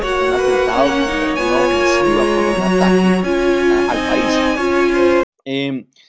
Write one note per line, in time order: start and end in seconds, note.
0.00 1.37 A#3
0.00 0.70 F#4
0.00 0.34 C#5
0.00 1.35 F#5
0.38 0.70 B4
0.70 1.07 C#4
0.70 3.89 C#5
1.08 1.37 D#4
1.35 1.71 B3
1.35 2.55 F4
1.35 2.02 G#5
1.72 2.05 A#3
2.04 2.55 G#3
2.04 3.22 A#5
2.56 3.22 F#3
2.56 3.24 F#4
3.22 3.90 C#4
3.22 3.89 F4
3.22 5.23 G#5
3.89 4.57 C4
3.89 4.56 D#4
3.89 4.56 D#5
4.56 5.23 C#4
4.56 5.23 F4
4.56 4.89 C#5
4.93 5.23 C5